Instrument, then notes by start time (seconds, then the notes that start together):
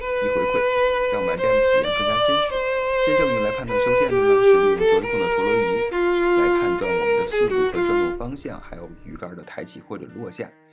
violin
0.00 B4
1.38 C5
1.83 D5
2.50 C5
3.68 B4
4.10 G4
4.79 A4
5.02 A#4
5.91 F4
6.82 A#4
7.31 G#4
7.50 F#4
7.75 F4